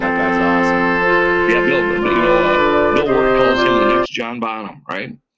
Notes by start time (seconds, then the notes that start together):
0.00 F3 C4 A4 C5
1.06 F4
2.01 E3 B4 D5
2.54 D3
3.04 C3 G4 C5 D#5
3.56 F4 D5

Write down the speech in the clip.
That guy's awesome. Yeah, Bill. You know, uh, Bill Ward calls him the next John Bonham, right?